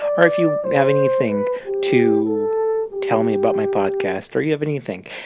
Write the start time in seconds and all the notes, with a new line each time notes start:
0.00 D5
0.64 C5
1.27 B4
1.64 G4
2.25 A4
2.91 G4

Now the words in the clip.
or if you have anything to tell me about my podcast, or you have anything,